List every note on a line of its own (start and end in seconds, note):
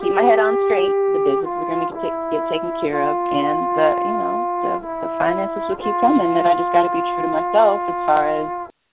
0.00 1.44 G4
1.44 1.92 F4
1.94 2.90 E4
2.90 4.82 F4
4.82 5.78 E4
5.80 8.70 F4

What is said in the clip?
keep my head on straight, the business is going to get, t- get taken care of, and the you know the the finances will keep coming. And I just got to be true to myself as far as